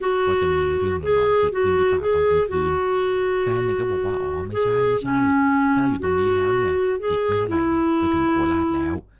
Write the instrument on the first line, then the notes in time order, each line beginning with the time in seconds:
clarinet
0.00 F#4
1.02 G#4
1.51 F#4
2.00 G#4
2.48 F#4
4.51 G#4
5.01 C#4
5.99 F#4
6.99 G#4
7.47 E4